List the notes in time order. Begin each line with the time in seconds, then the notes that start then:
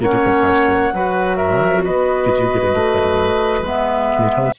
0.00 A#3 C#4 C#5 F#5
0.92 F#3 F#4 B4
1.36 A#4 E5
1.83 B3 B4 D#5
2.73 A3
3.61 G#3 B3 E5